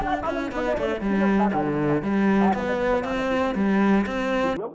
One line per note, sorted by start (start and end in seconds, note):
0.00 0.24 D4
0.26 0.51 C#4
0.51 0.77 B3
0.77 1.00 A3
1.00 1.51 G3
1.53 2.02 D3
2.02 2.53 G3
2.53 3.04 B3
3.04 3.55 C4
3.55 4.05 G3
4.06 4.57 C4